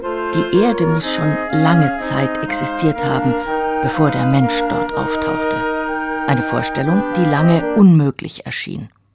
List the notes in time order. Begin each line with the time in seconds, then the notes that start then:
0.00 A3 F4 C5
0.52 A#3 C#5
0.79 A#4
0.98 C4 D#4 G#4 D#5
1.47 C#4 F5
1.97 C4 D#4 D#5
2.46 G#3 C5 F5
2.93 A#3 D4 A#4
3.45 D#3 D#4 G5
3.92 G#3 B4 F5
4.40 A#3 D4 A#4
4.90 D#3 D#4 D#5
5.86 G5
6.38 D#4
6.83 B3 D4 G4
7.11 F5
7.34 C4 D#5
7.55 A#3 D4 D5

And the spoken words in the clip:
die Erde muss schon lange Zeit existiert haben, bevor der Mensch dort auftauchte. Eine Vorstellung, die lange unmöglich erschien.